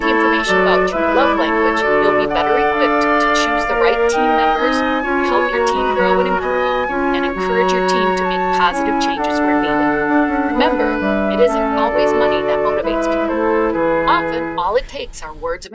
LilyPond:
<<
  \new Staff \with { instrumentName = "flute" } { \time 4/4 \tempo 4 = 131 cis''4 d''4 e''8 d''8 cis''4 | d''4 fis''4 f''2~ | f''4 g''4 gis''2 | ais''2 gis''2 |
ais''2 a''4 gis''4 | fis''1 | e''4. d''2~ d''8 | e''4 c''4 b'2 | }
  \new Staff \with { instrumentName = "oboe" } { \time 4/4 a'2 b'4 a'4~ | a'4 d''2.~ | d''4 dis''2 cis''4~ | cis''8 b'8 cis''8 ais'8 dis''4 cis''4~ |
cis''1 | a'2. b'4~ | b'4 a'2. | b'4 a'4 gis'2 | }
  \new Staff \with { instrumentName = "clarinet" } { \time 4/4 e'4 fis'4 e'2 | fis'4 a'2. | ais'2 dis'4 f'4 | fis'2. f'4 |
fis'2. e'4 | d'1~ | d'4 cis'4 fis'2 | e'1 | }
  \new Staff \with { instrumentName = "bassoon" } { \time 4/4 a4 fis4 gis4 a4 | d2 d'2 | ais4 dis'4 c'4 cis'8 b8 | ais8 gis8 fis4 b4 cis'4 |
fis2. cis'4 | d'4 d4 d'8 cis'8 b8 a8 | g4 a4 d2 | gis4 a4 e2 | }
>>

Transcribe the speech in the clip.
the information about your love language, you'll be better equipped to choose the right team members, help your team grow and improve, and encourage your team to make positive changes where needed. Remember, it isn't always money that motivates people. Often, all it takes are words of